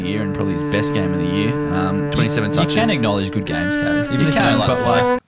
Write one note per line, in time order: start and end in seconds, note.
0.00 3.46 D3
3.49 4.05 D4
4.05 4.63 C#4
4.63 5.19 B3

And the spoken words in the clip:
year and probably his best game of the year. Um, 27 you, touches. You can acknowledge good games, Kays. Even You if can, you don't like but like,